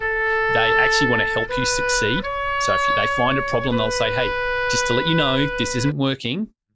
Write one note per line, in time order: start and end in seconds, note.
0.00 1.48 A4
1.49 2.23 B4
2.23 3.70 C#5
3.70 5.92 B4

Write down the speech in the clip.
they actually want to help you succeed. So if you, they find a problem, they'll say, "Hey, just to let you know, this isn't working.